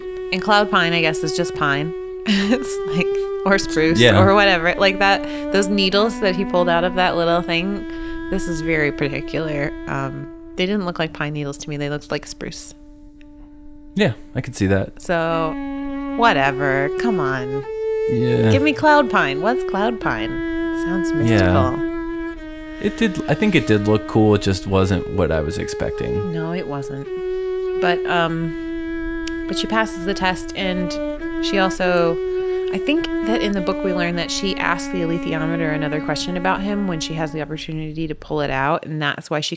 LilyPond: \new Staff \with { instrumentName = "viola" } { \time 4/4 \tempo 4 = 51 fis'2 g'4 e'4 | d'4 b4 e'2~ | e'4 d'2.~ | d'4 cis'4 fis'8. gis'16 a'4 |
fis'4 e'2 dis'4~ | dis'4 gis'2 fis'4 | e'2 d'8 e'8 fis'4 | e'8 d'8 cis'2. | }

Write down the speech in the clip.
and cloud pine, I guess, is just pine. it's like or spruce Yeah. or whatever. Like that those needles that he pulled out of that little thing, this is very particular. Um they didn't look like pine needles to me. They looked like spruce. Yeah, I could see that. So whatever. Come on. Yeah. Give me cloud pine. What's cloud pine? It sounds mystical. Yeah. it did I think it did look cool, it just wasn't what I was expecting. No, it wasn't. But um but she passes the test and she also I think that in the book we learn that she asked the alethiometer another question about him when she has the opportunity to pull it out and that's why she